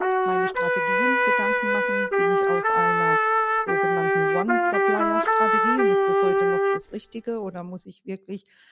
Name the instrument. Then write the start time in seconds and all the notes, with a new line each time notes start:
trumpet
0.00 F#4
0.55 B4
2.11 G4
2.63 A4
3.67 G4
4.48 F4
4.73 G4
4.99 E4
5.26 A4
5.78 G4